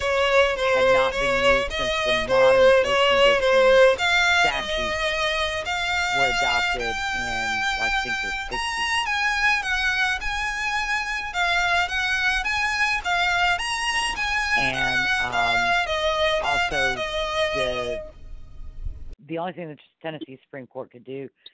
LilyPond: \new Staff \with { instrumentName = "violin" } { \time 4/4 \tempo 4 = 106 cis''4 c''4 cis''4 dis''4 | c''4 cis''4 c''4 f''4 | dis''2 f''2 | g''2. ais''4 |
gis''4 fis''4 gis''2 | f''4 fis''4 gis''4 f''4 | ais''4 gis''4 fis''4 f''4 | dis''4 f''8 fis''8 dis''2 | }